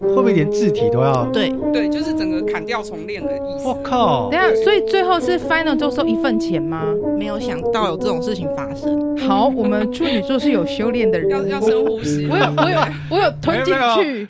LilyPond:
\new Staff \with { instrumentName = "tuba" } { \time 4/4 \tempo 4 = 150 g4 gis4 ais4 c'4 | d'4 dis'4 gis2 | cis'2 b4 a4~ | a4 b8 cis'8 dis'8 b8 e'4~ |
e'4 gis8 d'8 cis'8 b8 ais8 fis8 | b4 cis'4 d'4 c'4 | b4 cis'4 d'8 cis'8 b8 a8 | g4 a4 d2 | }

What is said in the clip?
会不会连字体都要？对对，就是整个砍掉重练的意思。我靠！等下，所以最后是 final 就收一份钱吗？没有想到有这种事情发生。好，我们处女座是有修炼的人，要要深呼吸。我有，我有，我有吞进去。